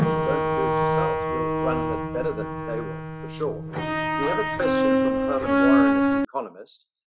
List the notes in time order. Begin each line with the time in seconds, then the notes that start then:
0.00 D#3
3.78 D#4
4.59 C4
5.43 C#4